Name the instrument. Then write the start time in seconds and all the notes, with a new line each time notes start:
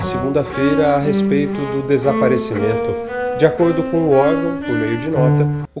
double bass
0.00 F#3
0.52 C#4
1.02 G3
1.52 G#3
2.04 A3
2.58 A#3
3.08 B3
3.61 C4
4.11 C#4
4.61 D4
5.14 D3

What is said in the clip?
segunda-feira a respeito do desaparecimento. De acordo com o órgão, por meio de nota, o